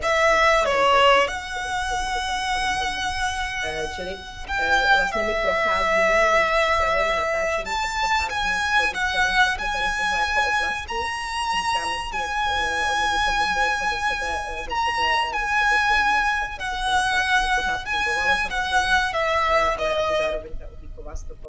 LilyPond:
\new Staff \with { instrumentName = "violin" } { \time 4/4 \tempo 4 = 94 e''4 cis''4 fis''2~ | fis''2. g''4 | e''1 | a''4 gis''4 fis''4 gis''4~ |
gis''4 ais''2 gis''4~ | gis''2. ais''4 | gis''2 fis''2 | gis''4 fis''4 e''4 dis''4 | }